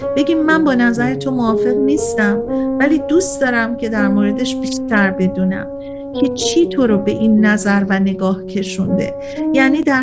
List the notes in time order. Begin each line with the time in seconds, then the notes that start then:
0.00 C#4
0.47 F#3
0.96 C#3
1.46 G#3
1.96 A#3
2.47 C4
2.96 C#4
3.96 C4
4.93 C#4
6.13 B3
6.40 A#3
6.61 F#3
6.89 C#4
7.36 F#3
8.87 C#4
9.36 D#4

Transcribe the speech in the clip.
بگیم من با نظر تو موافق نیستم ولی دوست دارم که در موردش بیشتر بدونم که چی تو رو به این نظر و نگاه کشونده. یعنی در